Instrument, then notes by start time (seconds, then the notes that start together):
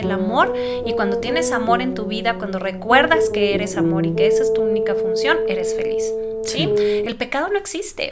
tuba
0.01 F#3
0.42 B3
0.84 A#3
1.25 B3
1.66 F#3
2.89 B3
3.12 A3
3.30 G#3
3.52 F#3
3.76 E3
4.14 A3
6.63 G#3